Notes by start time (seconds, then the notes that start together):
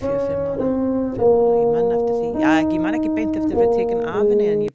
0.01 C#4
0.58 C4
1.18 A#3
2.34 D#4
3.53 A#3
4.12 G#3